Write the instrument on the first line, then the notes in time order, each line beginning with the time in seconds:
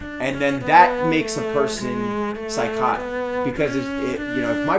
cello
0.00 D4
0.33 C#4
0.61 B3
1.18 A3
1.79 G#3
2.35 A3
2.95 B3
3.56 C#4
4.16 D4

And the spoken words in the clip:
And then that makes a person psychotic because it's, it, you know, if my